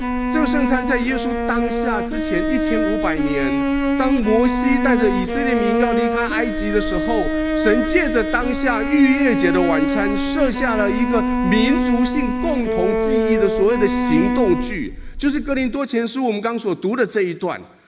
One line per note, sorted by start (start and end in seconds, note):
0.00 1.05 B3
1.09 2.11 A#3
2.11 3.16 D#4
3.16 4.22 C#4
4.22 5.27 B3
5.27 6.29 A#3
6.29 8.40 D#4
8.40 10.51 C#4
10.53 12.63 B3
12.64 13.68 A3
13.68 14.74 B3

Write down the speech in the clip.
这个圣餐在耶稣当下之前一千五百年，当摩西带着以色列民要离开埃及的时候，神借着当下逾越节的晚餐，设下了一个民族性共同记忆的所谓的行动剧，就是哥林多前书我们刚所读的这一段。